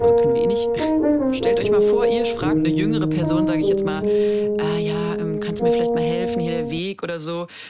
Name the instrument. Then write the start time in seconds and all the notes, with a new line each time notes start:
tuba
0.00 A#3
0.79 D#4
1.02 D4
1.19 C4
1.42 A#3
1.62 G#3
1.99 A#3
2.41 D#3
3.22 D#4
3.61 G3
3.99 G#3
5.59 A#3